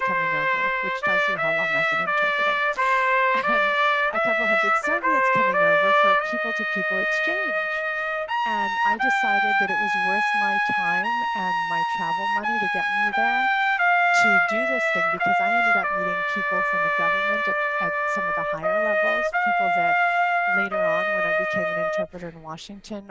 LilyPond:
\new Staff \with { instrumentName = "trumpet" } { \time 4/4 \tempo 4 = 87 c''4. d''8 e''4 d''4 | c''4 d''4 e''4 d''16 c''8. | d''4 dis''2. | ais''4 g''4 gis''2 |
ais''2 gis''4 g''4 | f''4 e''4 f''4 d''4~ | d''2. dis''4 | f''2 dis''2 | }